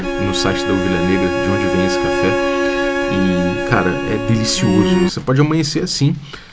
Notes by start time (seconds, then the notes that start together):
0.00 C#4 F4 C#5 G#5
4.56 F#3 F#4 A#5
4.86 F4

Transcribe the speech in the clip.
no site da Ovelha Negra de onde vem esse café. E, cara, é delicioso. Você pode amanhecer assim